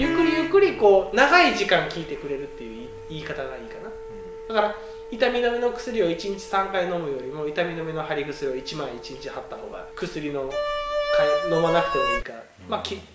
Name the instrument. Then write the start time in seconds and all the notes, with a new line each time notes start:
violin
0.02 E4
0.59 A4
10.51 D5
11.64 C#5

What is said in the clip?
ゆっくりゆっくりこう長い時間効いてくれるっていう言い方がいいかな。だから 痛み止めの薬を1日3回飲むよりも痛み止めの貼り薬を1枚1日貼った方が薬の 飲まなくてもいいから、まあ気